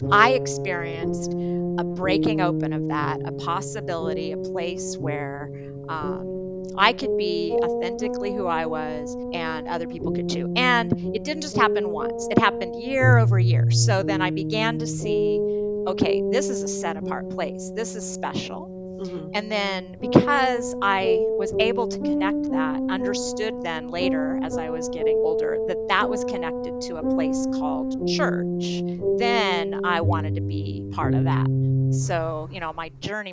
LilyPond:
\new Staff \with { instrumentName = "tuba" } { \time 4/4 \tempo 4 = 60 cis4 f4 dis4 cis4 | fis4 cis4 fis4 gis8 ais8 | b2 f4 fis8 gis8 | ais4 ais,4 dis4 gis4 |
g4 fis2. | b4 a8 g8 d'8 c'8 b4 | c'8 b8 a4 b4 c'4 | f4 g4 g,4 c4 | }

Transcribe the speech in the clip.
I experienced, a breaking open of that, a possibility, a place where um, I could be authentically who I was and other people could too. And it didn't just happen once, it happened year over year. So then I began to see okay, this is a set apart place, this is special. Mm-hmm. And then because I was able to connect that, understood then later as I was getting older that that was connected to a place called church, then I wanted to be part of that. So, you know, my journey,